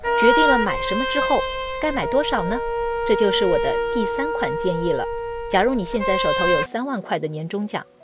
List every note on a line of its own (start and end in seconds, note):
0.03 0.68 A#4
0.68 2.01 C5
2.01 5.99 A#4
5.99 6.65 C5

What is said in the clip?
决定了买什么之后，该买多少呢？这就是我的第三款建议了。假如你现在手头有三万块的年终奖，